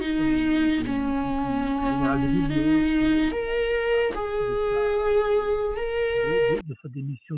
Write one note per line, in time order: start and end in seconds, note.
0.00 0.82 D#4
0.86 2.49 C#4
2.49 3.31 D#4
3.31 4.14 A#4
4.14 5.76 G#4
5.76 6.59 A#4